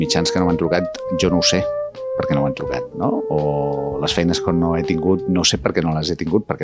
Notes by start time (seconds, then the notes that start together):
0.00 A#4
0.63 D#5
0.96 C5
1.27 D5
1.94 C5
2.56 B4
2.91 A4
4.18 G4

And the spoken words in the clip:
mitjans que no m'han trucat jo no ho sé perquè no m'han trucat, no? O les feines que no he tingut, no sé per què no les he tingut, perquè